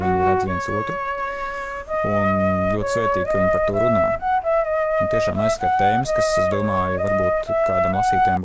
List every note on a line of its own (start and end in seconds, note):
0.00 0.45 F#4
0.46 1.85 C#5
1.86 2.79 D#5
2.80 3.25 C#5
3.25 3.71 D#5
3.72 4.18 E5
4.19 4.42 F#5
4.43 4.64 E5
4.64 5.33 D#5
5.34 5.57 E5
5.58 6.04 F#5
6.04 6.51 D#5
6.51 6.97 C#5
6.97 7.44 D#5
7.46 7.92 E5
7.93 8.37 F#5